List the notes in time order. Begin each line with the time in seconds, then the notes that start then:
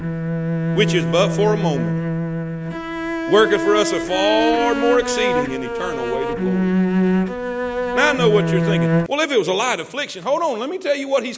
0.00 E3
2.71 E4
4.09 D#4
4.56 C#4
4.99 B3
5.45 A#3
6.37 F#3
7.27 B3
8.17 E3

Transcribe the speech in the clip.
which is but for a moment, worketh for us a far more exceeding and eternal weight of glory. Now I know what you're thinking. Well, if it was a light affliction, hold on, let me tell you what he's